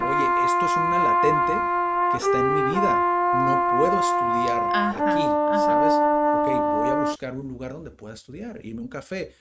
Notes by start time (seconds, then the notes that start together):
0.00 F4
2.21 G4
2.74 F4
4.97 D4